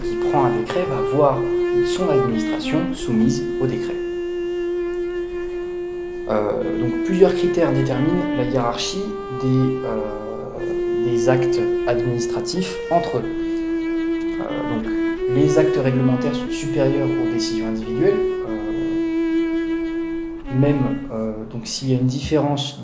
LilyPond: \new Staff \with { instrumentName = "viola" } { \time 4/4 \tempo 4 = 91 f'4 g'4 f'4 g'8 dis'8 | c'8 f'2.~ f'8~ | f'2 e'4 f'8 e'8 | d'4 g'2. |
f'2. ais'4 | e'2 d'8 e'8 fis'4 | b4 e'2 fis'4 | e'2. cis'4 | }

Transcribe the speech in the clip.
qui prend un décret va voir son administration soumise au décret. Euh, donc plusieurs critères déterminent la hiérarchie des, actes administratifs entre eux. Les actes réglementaires sont supérieurs aux décisions individuelles, même donc s'il y a une différence